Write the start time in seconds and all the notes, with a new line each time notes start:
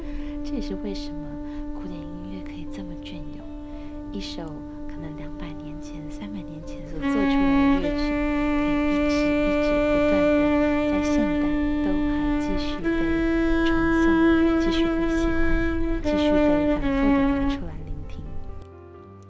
0.00 D4
7.00 C#4
7.81 D4
12.82 E4
16.03 D4
16.80 C#4